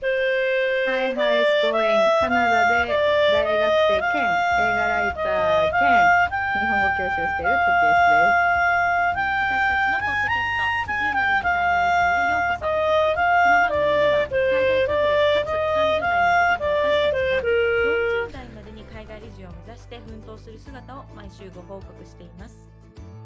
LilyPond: \new Staff \with { instrumentName = "clarinet" } { \time 4/4 \tempo 4 = 105 c''2 d''4 e''4 | f''4 d''4 dis''4 f''4~ | f''4 dis''4 f''4 g''4~ | g''4 f''2. |
g''4. gis''8 ais''4 gis''8 g''8 | f''2 dis''4 f''4 | d''4 c''4 d''4 dis''4 | f''4 d''4 c''8 ais'4. | }